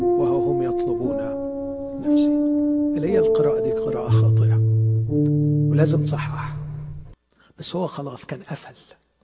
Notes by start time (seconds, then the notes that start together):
0.00 F4
1.04 C#4
2.03 D4
3.07 A3
4.07 A2
5.08 D3